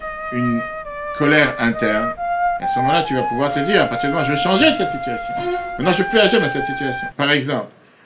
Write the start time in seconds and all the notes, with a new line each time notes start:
0.00 D#5
0.84 D5
1.71 D#5
2.16 F5
2.61 G5
3.03 G#5
3.45 F5
5.81 G5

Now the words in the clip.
une colère interne. à ce moment-là, tu vas pouvoir te dire, à partir moment où je vais changer de cette situation. Maintenant, je ne veux plus agir dans cette situation. Par exemple,